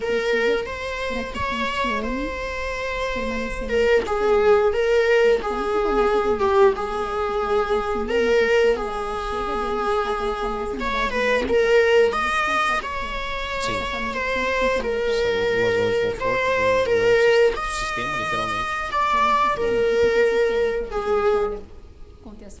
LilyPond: \new Staff \with { instrumentName = "viola" } { \time 4/4 \tempo 4 = 89 ais'4 c''4 cis''4 c''4~ | c''4. ais'8 gis'4 ais'4 | gis'4. g'8 gis'2 | ais'4 gis'2. |
cis''8 b'8 ais'4 dis''4 cis''4~ | cis''4 c''4 ais'2 | c''4 ais'4 dis''2 | d''4 ais'2 gis'4 | }